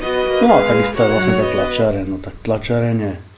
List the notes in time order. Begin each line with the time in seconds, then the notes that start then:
0.00 B3 F#4 B4 D#5
0.26 A#3
0.47 G#3 G#4 F5
0.93 A#3 F#4 C#5 F#5
1.15 F#3
1.41 B3 D#5
1.64 B4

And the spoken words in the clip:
No a takisto aj vlastne tá tlačáreň. No tak tlačáreň je